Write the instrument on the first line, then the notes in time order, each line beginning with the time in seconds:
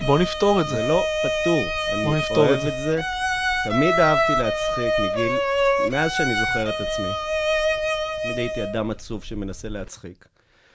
violin
0.00 D#5
2.97 F#5
3.69 E5
4.43 D#5
5.15 C#5
5.92 F#5
6.65 D#5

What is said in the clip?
בוא נפתור את זה זה. לא פתור. אני נפתור את אוהב זה. את זה. תמיד אהבתי להצחיק מגיל, מאז שאני זוכר את עצמי. תמיד הייתי אדם עצוב שמנסה להצחיק.